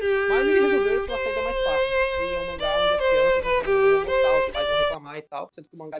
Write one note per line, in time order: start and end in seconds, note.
0.00 1.07 G4
1.08 2.58 C5
2.59 2.99 D5
2.99 3.42 C5
3.42 3.63 B4
3.65 4.07 G4
4.07 4.50 C5
4.54 4.94 D5